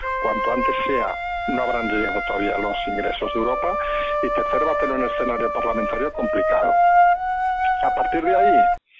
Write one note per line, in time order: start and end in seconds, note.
0.01 1.06 C5
1.06 3.19 F5
3.20 6.12 D5
6.12 6.62 D#5
6.62 7.14 F5
7.14 8.20 F#5
8.22 8.75 F5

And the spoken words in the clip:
cuanto antes sea no habrán llegado todavía los ingresos de Europa y tercero va a tener un escenario parlamentario complicado. A partir de ahí,